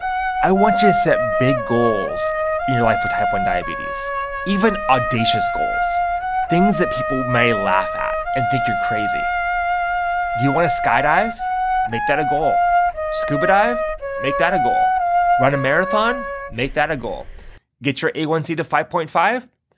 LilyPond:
\new Staff \with { instrumentName = "flute" } { \time 4/4 \tempo 4 = 116 fis''4 f''4 dis''4 cis''4 | dis''4 f''2 cis''4~ | cis''4 dis''4 f''2 | fis''8 f''8 dis''2. |
f''1~ | f''2 fis''4 gis''8 fis''8 | f''4 dis''2 cis''4 | fis''4 f''4 cis''2 | }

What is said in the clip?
I want you to set big goals in your life with type 1 diabetes, even audacious goals things that people may laugh at and think you're crazy. Do you want to skydive? Make that a goal. Scuba dive? Make that a goal. Run a marathon? Make that a goal. Get your A1C to 5.5?